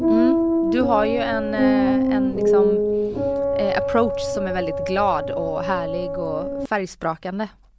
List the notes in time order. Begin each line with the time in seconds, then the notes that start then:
0.00 E4
0.79 C#4
1.56 C4
2.35 G#3
3.15 C#4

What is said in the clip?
Mm. Du har ju en, eh, en liksom eh, approach som är väldigt glad och härlig och färgsprakande.